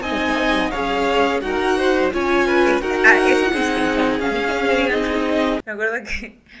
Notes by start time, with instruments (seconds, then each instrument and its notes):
0.00 cello C4, viola D#4, violin D#5 G#5
0.70 cello C#4, viola G#4, violin C#5 F5
1.40 cello D#4, viola F#4, violin A#4 F#5
1.78 violin C5
2.12 cello C#4, viola F4, violin C#5 G#5
2.46 violin B4
2.81 cello D#4, viola F#4, violin A#4 F#5
3.52 cello C4, viola D#4, violin G#4
4.19 cello C#4, viola C#4, violin F5
4.90 cello C4, viola D#4, violin D#5